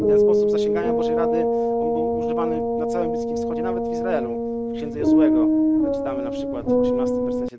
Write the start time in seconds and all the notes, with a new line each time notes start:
0.00 G#3
0.82 A#3
5.02 D#4
5.79 C#4
6.66 B3